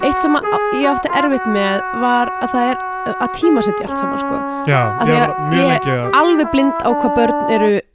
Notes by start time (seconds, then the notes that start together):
0.00 F#4
0.43 G#4
0.83 F#4
1.09 F4
1.31 F#4
3.42 G#4
3.87 C#4
4.70 F#4
6.03 G4
6.43 E4
6.86 D4